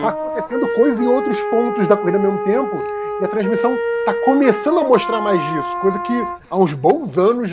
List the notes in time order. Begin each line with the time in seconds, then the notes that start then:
0.00 D#4
0.51 A#4
0.97 G#4
3.42 A#4
4.42 G#4
4.67 D#4
4.93 F4